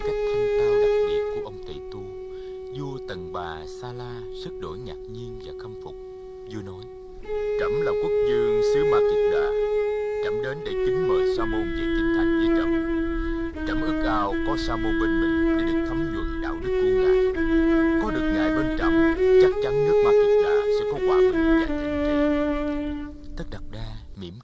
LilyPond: \new Staff \with { instrumentName = "viola" } { \time 4/4 \tempo 4 = 83 gis'2 fis'2~ | fis'1~ | fis'2 gis'2~ | gis'2~ gis'8. fis'4 e'16~ |
e'2~ e'8. dis'4 e'16~ | e'2. fis'4 | e'4 dis'4 e'8 fis'8 gis'4~ | gis'4 fis'8 e'8 d'2 | }